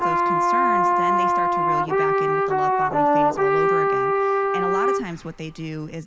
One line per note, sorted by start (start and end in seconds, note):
0.00 1.87 F4
1.90 2.50 G4
2.50 2.91 F#4
2.92 3.34 D4
3.37 5.03 G4